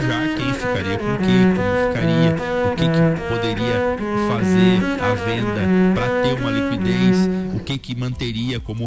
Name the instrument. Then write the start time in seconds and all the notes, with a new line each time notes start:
cello
0.00 D#4
0.39 C#4
0.59 B3
0.81 A#3
0.99 G#3
1.19 F#3
1.55 B3
2.00 E3
2.38 B3
2.76 E3
3.17 A#3
3.58 B3
3.98 G#3
4.40 F#3
4.80 C#4
4.98 B3
5.17 A#3
5.38 G#3
5.59 F#3
5.96 B3
6.38 C#4
6.77 F#3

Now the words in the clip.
já quem ficaria com o que, como ficaria, o que que poderia fazer a venda para ter uma liquidez, o que que manteria como